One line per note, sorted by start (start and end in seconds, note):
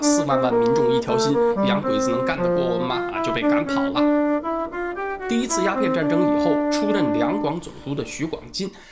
0.00 0.26 D4
0.28 0.49 C4
0.49 1.02 A#3
1.06 1.32 A3
1.32 1.54 A#3
1.54 1.80 G3
1.82 2.34 C4
2.37 2.89 F3
2.89 3.13 F4
3.13 3.39 E4
3.40 3.64 D4
3.64 3.90 C#4
3.93 4.42 D4
4.42 4.68 E4
4.71 4.95 F4
4.95 5.19 G4
5.19 5.45 F#4
5.49 5.73 E4
5.73 5.99 C4
6.00 7.56 D4